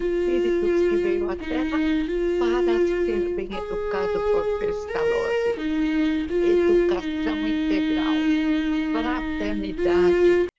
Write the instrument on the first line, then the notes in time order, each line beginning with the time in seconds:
viola
0.00 F4
1.40 D#4
2.08 F4
3.52 G#4
4.88 A#4
5.57 D#4
6.29 F4
6.98 D#4
9.77 F4